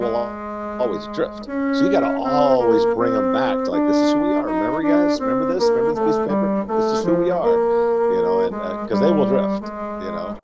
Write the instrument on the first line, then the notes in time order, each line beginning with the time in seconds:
bassoon
0.00 G#3
1.46 C#4
2.23 C4
2.58 A#3
2.97 C4
3.71 D4
4.45 D#4
4.82 D4
5.18 C4
5.58 A#3
5.94 A3
6.27 G3
6.67 A3
7.02 F3
7.43 A#3
8.50 G#3
8.91 G3
9.60 G#3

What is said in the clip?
will always drift. So you got to always bring them back to like, this is who we are. Remember, you guys? Remember this? Remember this yeah. piece of paper? This is who we are. You know, and because uh, they will drift. You know,